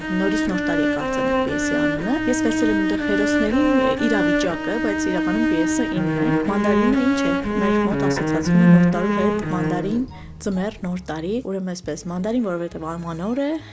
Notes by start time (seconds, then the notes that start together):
0.00 D#4
0.50 D4
0.99 C4
1.48 D4
2.02 D#4
2.99 D4
3.51 C4
3.97 D4
4.51 D#4
5.95 D#3
6.46 G#3
6.93 C#4
7.44 G#3
7.91 C#3
8.19 D#3
8.45 F3
8.92 G#3
9.43 D#3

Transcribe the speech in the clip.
նորից նոր տարի է կարծեմ այդ պիեսի անունը։ Ես վերցրել եմ այնտեղ հերոսներին իրավիճակը, բայց իրականում պիեսը իմն է։ Մանդարինը ինչ է, մեր մոտ ասոցացվում է նոր տարու հետ, մանդարին, ծմեր, նոր տարի, ուրեմն այսպես, մանդարին, որովհետև արմանոր է,